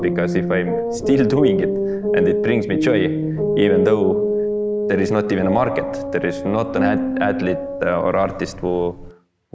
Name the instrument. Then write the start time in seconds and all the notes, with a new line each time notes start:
tuba
0.00 F3
0.66 A#3
1.02 G#3
1.37 G3
2.01 G#3
2.68 D#3
3.37 G#3
5.40 C#4
6.74 C4
7.42 C#4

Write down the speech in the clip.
Because if i'm still doing it and it brings me joy even though there is not even a market, there is not an athlete or artist who